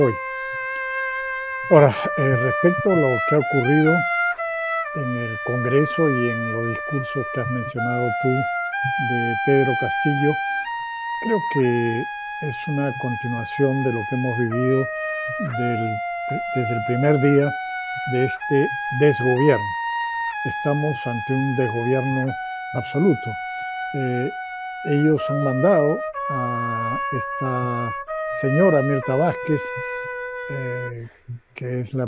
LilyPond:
\new Staff \with { instrumentName = "trumpet" } { \time 4/4 \tempo 4 = 62 c''2 d''4 e''8 f''16 g''16 | f''8 e''8 d''2. | f''4 g''2 ais''4 | gis''2. dis''4 |
f''2 fis''4 gis''4 | ais''4 gis''2 fis''4~ | fis''2 dis''4 cis''4~ | cis''4 dis''4 b'2 | }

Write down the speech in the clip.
hoy. Ahora, eh, respecto a lo que ha ocurrido en el Congreso y en los discursos que has mencionado tú de Pedro Castillo, creo que es una continuación de lo que hemos vivido desde el primer día de este desgobierno. Estamos ante un desgobierno absoluto. Eh, ellos han mandado a esta señora Mirta Vázquez, eh, que es la